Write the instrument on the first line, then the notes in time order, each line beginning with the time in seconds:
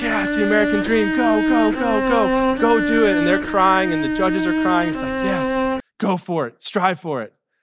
cello
0.00 D4
0.87 D#4
1.74 C4
2.57 D4
3.44 D#4
4.94 C4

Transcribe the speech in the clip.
yeah, it's the American dream. Go, go, go, go, go do it. And they're crying and the judges are crying. It's like, yes, go for it, strive for it.